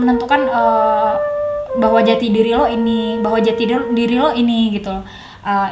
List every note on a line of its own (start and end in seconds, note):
0.00 0.27 A#4
0.27 0.55 C5
0.55 1.68 D5
1.68 2.25 C5
2.26 4.52 A#4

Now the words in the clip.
menentukan eh, bahwa jati diri lo ini, bahwa jati diri- lo ini gitu. Eh,